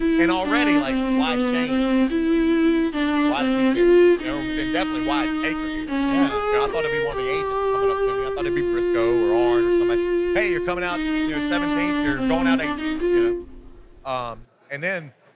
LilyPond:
\new Staff \with { instrumentName = "viola" } { \time 4/4 \tempo 4 = 143 e'4 d'4 c'4 b4 | c'4 e'2 d'4 | c'4 f'4 dis'2~ | dis'2 cis'4 gis'4 |
ais'4 g'2. | f'1~ | f'2 dis'4 d'4~ | d'4 c'4 d'8 dis'8 f'4 | }